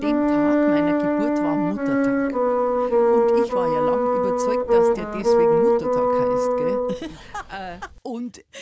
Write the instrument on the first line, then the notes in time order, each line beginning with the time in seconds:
bassoon
0.00 D4
1.75 C#4
2.31 B3
2.89 A#3
3.48 B3
4.67 A#3
4.95 G#3
5.22 A#3
5.81 B3